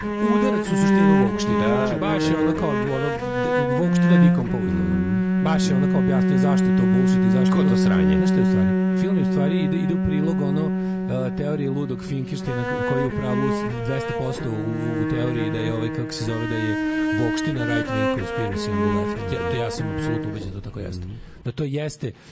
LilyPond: \new Staff \with { instrumentName = "cello" } { \time 4/4 \tempo 4 = 94 gis4 g4 gis4 dis4 | gis8 ais8 b4 f4 fis4~ | fis1~ | fis1~ |
fis2.~ fis8 b8~ | b8 gis4 ais4 dis4.~ | dis4. dis'2 d'8 | c'8 ais8 gis4 ais4 dis4 | }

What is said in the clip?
udarac u suštinu vokštine. Da, znači, da, baš da, je ono da, da. kao ono, vokština decomposed. Ono. Baš je ono kao objasnio zašto je to bullshit i zašto Ko to sranje? Znaš šta je u stvari? Film je u stvari ide, ide u prilog ono uh, teorije ludog Finkelsteina koji je u pravu s- 200% u, u teoriji da je ovaj kako se zove da je Vokština right wing conspiracy on the left. Ja, to ja sam apsolutno ubeđen da to tako jeste. Da to jeste